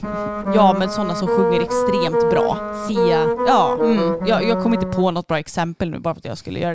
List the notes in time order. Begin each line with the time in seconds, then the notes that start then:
0.02 G#3
0.44 G3
0.81 G#3
1.24 A#3
1.67 B3
2.11 A#3
2.49 G#3
2.94 A#3
3.35 B3
3.77 D#3
3.94 E3
4.19 F#3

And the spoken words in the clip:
ja men sådana som sjunger extremt bra. Sia. Ja, Mm. jag, jag kom inte på något bra exempel nu bara för att jag skulle göra